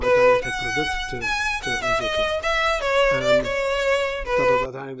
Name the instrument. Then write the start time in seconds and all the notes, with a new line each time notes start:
violin
0.02 B4
0.41 F#5
1.20 G#5
1.62 F#5
1.82 E5
2.00 D#5
2.42 E5
2.80 C#5
3.20 D5
3.44 C#5
4.25 B4